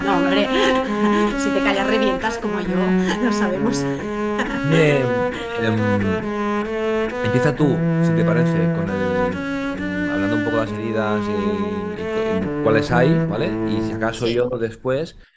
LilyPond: \new Staff \with { instrumentName = "cello" } { \time 4/4 \tempo 4 = 135 cis'4 c'4 gis4 cis'4 | c'4 ais8 gis8 fis4 gis4 | cis4 gis4 cis'4 b4 | ais4 b8 a8 gis4 a4 |
b4 e2. | b4 cis'4 d'2 | gis2. a4 | d4 e4 a,2 | }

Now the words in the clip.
No, hombre, si te callas revientas como yo, lo sabemos. Em, empieza tú, si te parece, con el... um, hablando un poco de las heridas y, y cu- y cuáles hay, ¿vale? Y si acaso Sí. yo después